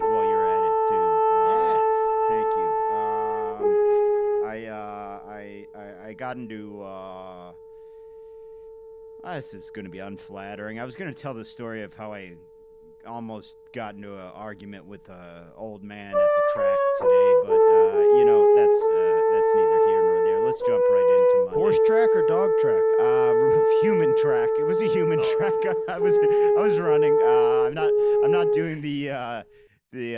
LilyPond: \new Staff \with { instrumentName = "horn" } { \time 4/4 \tempo 4 = 67 a'1 | gis'4 a'2.~ | a'1~ | a'1~ |
a'2 d''8 cis''8 b'8 a'8 | gis'4 a'2 b'4 | a'1~ | a'4 gis'4 a'4 gis'4 | }